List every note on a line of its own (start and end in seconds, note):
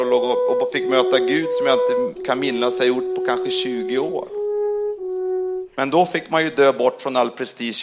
0.00 0.71 B4
0.71 1.40 F#4
1.40 2.12 B4
2.15 4.29 F#4
4.29 4.97 G#4
4.97 5.68 F#4